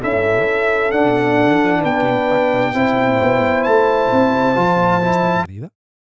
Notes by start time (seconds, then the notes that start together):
0.00 C#4 E4 A4 E5
0.91 D4 F#5
1.80 B3 B4 G5
2.74 C4 E4 C5
3.21 B3
3.63 A3 A5
4.12 C4
4.55 F3 F4
5.01 E4